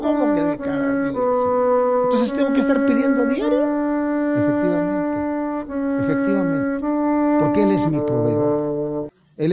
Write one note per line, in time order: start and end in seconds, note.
0.00 0.57 D4
0.58 1.13 C#4
1.13 2.25 B3
2.25 3.39 C#4
3.39 5.66 D4
5.67 6.80 C#4
6.80 7.91 D4
7.91 9.04 D3